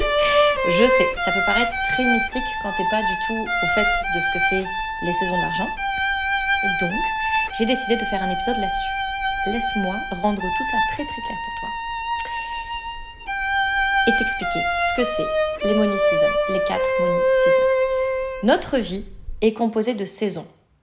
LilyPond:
\new Staff \with { instrumentName = "violin" } { \time 4/4 \tempo 4 = 104 d''4 c''4 f''4 g''4 | a''2 f''4 g''4 | a''2 g''2 | a''4 g''2.~ |
g''2 a''4 ais''4~ | ais''2. g''4~ | g''4 f''4 dis''4 d''4~ | d''4 c''2. | }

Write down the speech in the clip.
je sais, ça peut paraître très mystique quand t'es pas du tout au fait de ce que c'est les saisons de l'argent. Donc, j'ai décidé de faire un épisode là-dessus. Laisse-moi rendre tout ça très très clair pour toi. Et t'expliquer ce que c'est les money seasons, les quatre money seasons. Notre vie est composée de saisons